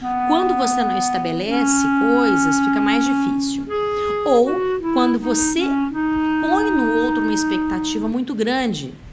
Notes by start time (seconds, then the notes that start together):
0.00 B3
1.46 C#4
3.67 G#4
4.43 F#4
4.79 E4
5.19 D#4
5.56 C#4
5.91 D#4